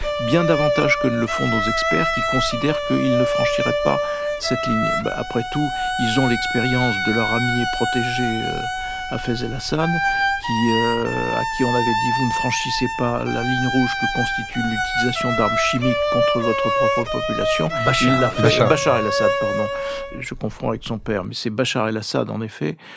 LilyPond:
\new Staff \with { instrumentName = "violin" } { \time 4/4 \tempo 4 = 95 d''2 e''2 | d''2. e''4 | fis''1~ | fis''2.~ fis''8 g''8~ |
g''8 ais''4 a''2~ a''8~ | a''4 g''2 fis''4 | e''4 d''4 cis''4 dis''4 | e''4 dis''8 cis''2~ cis''8 | }